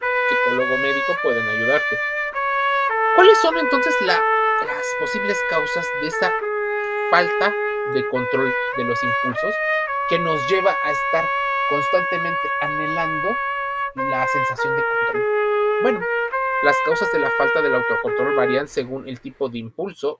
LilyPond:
\new Staff \with { instrumentName = "trumpet" } { \time 4/4 \tempo 4 = 103 b'4 cis''4 d''2 | cis''4 a'4 b'4 a'4 | b'2~ b'8 a'8 gis'4~ | gis'2 b'4 cis''4 |
dis''4 cis''2.~ | cis''1 | c''4 ais'4 gis'4. ais'8 | c''4 ais'2 gis'4 | }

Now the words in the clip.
psicólogo médico pueden ayudarte. ¿Cuáles son entonces las posibles causas de esa falta de control de los impulsos que nos lleva a estar constantemente anhelando la sensación de control? Bueno, las causas de la falta del autocontrol varían según el tipo de impulso